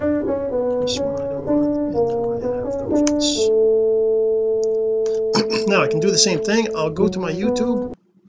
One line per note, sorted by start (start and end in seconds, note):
0.00 0.24 D4
0.26 0.50 C#4
0.50 0.95 B3
0.95 1.43 C#4
1.46 1.94 D4
1.94 2.42 A#3
2.42 2.64 B3
2.64 2.88 C#4
2.91 3.35 D4
3.35 6.95 A3
6.98 7.42 F#3
7.42 7.90 B3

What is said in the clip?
This one I don't want and now I have those ones. Now I can do the same thing. I'll go to my YouTube.